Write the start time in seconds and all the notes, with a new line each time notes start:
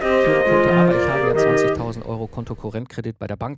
0.00 C4 G4 C5 D#5
0.26 A#3
0.44 G#3 F4
0.70 F3
0.90 A#3 D5
1.09 G4 A#4
1.22 G#4
1.34 D#3 G4 D#5